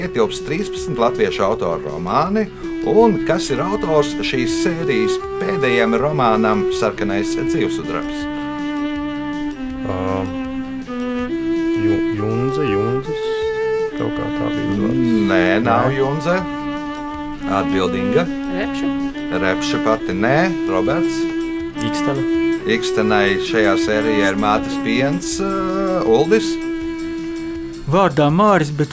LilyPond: \new Staff \with { instrumentName = "viola" } { \time 4/4 \tempo 4 = 69 fis'2. e'4 | d'4 e'8 fis'8 g'4 fis'4 | e'4 d'2 c'4~ | c'8 b8 e'4 g'4 a'4 |
d'4 e'4 d'2 | cis'8 b8 cis'4 d'4 e'4~ | e'4 d'8 e'8 fis'4 e'8 d'8 | cis'4 e'2. | }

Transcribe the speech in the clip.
ietilps 13 latviešu autoru romāni, un kas ir autors šīs sērijas pēdējiem romānam Sarkanais dzīvesudrabs? Um, Ju- Junze, Junzis. Kaut kā tā bija uzvārds. Nē, nav Nē. Junze. Atbildīga. Repša. Repša pati nē, Roberts. Ikstena. Ikstenai šajā sērijā ir mātes piens, uh, Uldis. Vārdā Māris, bet